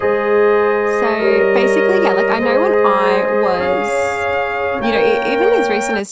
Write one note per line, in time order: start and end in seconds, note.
0.00 1.19 G#3
0.00 1.19 G#4
0.00 1.20 C5
0.00 3.60 D#5
1.19 2.38 G3
1.19 2.39 A#4
1.19 2.38 C#5
2.38 3.58 G#3
2.38 4.80 G#4
2.38 3.58 C5
3.58 4.78 C#4
3.58 5.98 C#5
3.58 4.80 F5
4.79 5.99 A#3
4.79 6.00 A#4
4.79 6.00 G5